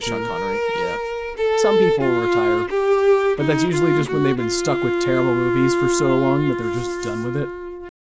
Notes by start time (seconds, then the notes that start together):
0.00 A#4
1.37 A4
2.00 F4
2.70 G4
3.39 D#4
3.71 F4
4.07 F#4
4.37 F4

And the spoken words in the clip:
Sean too. Connery. Yeah. Some people retire, but that's usually just when Mhm. they've been stuck with terrible movies for so long that they're just done with it.